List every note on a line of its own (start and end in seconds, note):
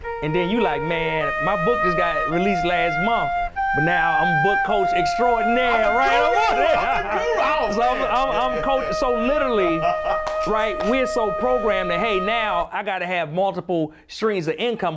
0.02 1.19 A#4
1.19 2.32 D#5
2.32 3.49 F5
3.55 4.68 G5
4.68 7.03 F5
7.05 12.64 D#5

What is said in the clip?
And then you like, man, my book just got released last month. But now I'm book coach extraordinaire, I'm right? guru. on it. I'm. Oh, so I'm, man. I'm, I'm coach. So literally, right? We're so programmed that hey, now I got to have multiple streams of income.